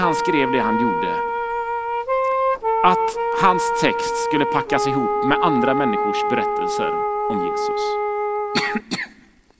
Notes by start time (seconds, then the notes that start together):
0.00 A#4
2.05 C5
2.61 A4
3.13 A#4
4.66 G#4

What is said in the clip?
han skrev det han gjorde. Att hans text skulle packas ihop med andra människors berättelser om Jesus.